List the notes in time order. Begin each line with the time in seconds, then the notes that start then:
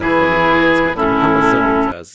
0.00 E3 E4 G#4 B4
0.93 A2 C#4 E4 A4